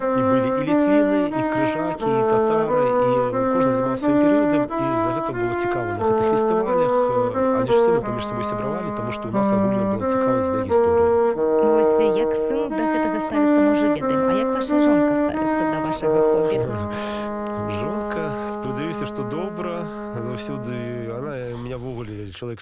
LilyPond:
\new Staff \with { instrumentName = "bassoon" } { \time 4/4 \tempo 4 = 90 c'4 d'4 dis'4 a4 | b4 c'4 d'4 e'4 | f'4 a4 b4 c'8 ais8 | gis2 g4 c'4 |
ais4 dis2 dis'4 | d'4 c'4 d'4 dis'4 | dis4 gis2.~ | gis1 | }